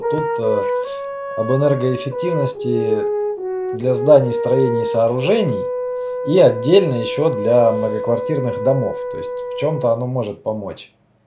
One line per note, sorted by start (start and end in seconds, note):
0.01 0.41 A#4
0.41 0.83 B4
0.83 2.10 C#5
2.10 2.53 B4
2.55 3.37 G#4
3.37 3.79 F#4
3.81 4.19 G#4
4.19 5.04 A#4
5.06 10.13 B4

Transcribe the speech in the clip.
Тут э, об энергоэффективности для зданий, строений и сооружений и отдельно еще для многоквартирных домов. То есть в чем-то оно может помочь.